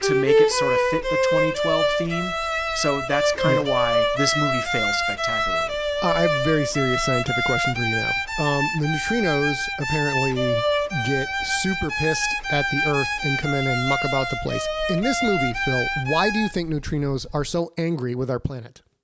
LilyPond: \new Staff \with { instrumentName = "violin" } { \time 4/4 \tempo 4 = 116 g'8 a'8 b'4 c''4 d''4 | e''2 d''8 c''8 d''4 | e''4 f''4 e''4 d''4~ | d''4 e''4 f''4 g''4 |
a''4 g''2 a''4 | d''4 g''2 gis''4 | g''4 gis''8 g''8 f''2 | dis''4 f''4 g''4 gis''4 | }